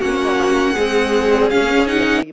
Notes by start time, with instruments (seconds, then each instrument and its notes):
0.00 cello A#3, viola C#4, violin F#4 F#5
0.73 viola G#3, cello C4, violin G#4
1.49 viola C#4, cello C#4, violin F5
1.86 viola D#4, violin F#5